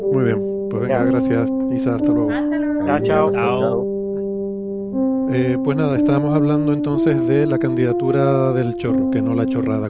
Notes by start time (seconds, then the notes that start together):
0.00 G3
0.98 C4
1.99 D4
2.98 G3
4.92 C4
5.93 D4
6.92 E4
7.88 F4
8.86 C4